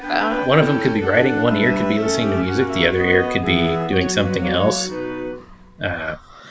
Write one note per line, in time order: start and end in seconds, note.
0.00 0.48 B3
0.00 0.50 D4
0.00 0.49 B4
0.00 0.99 G5
0.48 0.97 C#4
0.48 0.98 E4
0.48 1.47 A4
0.99 1.48 D4
0.99 1.97 D4
0.99 1.49 F#5
1.48 1.96 G3
1.48 1.98 B4
1.48 2.46 E5
1.96 2.45 A3
1.96 2.95 C#4
1.96 2.22 A4
2.22 2.45 G4
2.45 2.93 A#3
2.45 3.41 F#4
2.45 2.68 F#5
2.68 2.92 E5
2.93 3.42 B3
2.93 4.18 B3
2.93 3.43 D#5
3.41 3.92 E3
3.41 3.90 G#4
3.41 3.91 E5
3.91 4.89 F#3
3.91 5.38 F#4
3.91 4.15 C#5
4.17 4.28 A#3
4.17 4.41 B4
4.28 4.39 G#3
4.39 4.85 A#3
4.39 4.89 C#5
4.85 5.38 B2
4.85 5.34 D#4
4.85 5.40 B4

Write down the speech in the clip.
one of them could be writing, one ear could be listening to music, the other ear could be doing something else. Uh,